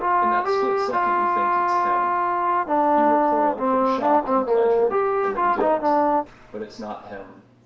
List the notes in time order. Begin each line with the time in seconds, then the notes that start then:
0.00 F4
0.44 G4
0.92 F4
2.67 D4
3.57 C4
4.01 D4
4.26 C4
4.45 A#3
4.90 G4
5.36 F4
5.60 D#4
5.80 D4